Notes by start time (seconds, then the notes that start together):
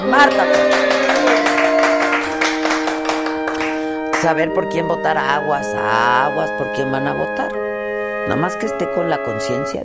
0.00 C4 G4 C5 D#5
1.11 D4 F4 A#4 F5
2.25 D#4 G5
4.47 G3 A#5
5.31 G#5
5.57 G#3 C5
7.51 G#4 D#5
8.62 C#4 C#5 E5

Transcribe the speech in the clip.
Marta. Saber por quién votar aguas, aguas, por quién van a votar. Nada más que esté con la conciencia